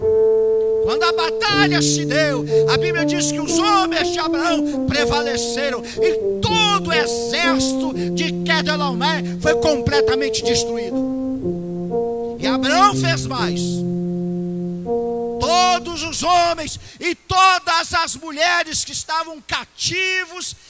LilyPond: \new Staff \with { instrumentName = "tuba" } { \time 4/4 \tempo 4 = 121 a2. d4~ | d4 a4 d'4 e'4 | f'8 e'8 d'8 c'8 ais2 | a8 g8 f4 ais4 c'4 |
f2. ais4 | a4 ais4 c'4 f4 | ais4 c'4 c4 f4~ | f2 ais2 | }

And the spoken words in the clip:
Quando a batalha se deu, a Bíblia diz que os homens de Abraão prevaleceram e todo o exército de Kedelaomé foi completamente destruído. E Abraão fez mais. Todos os homens e todas as mulheres que estavam cativos,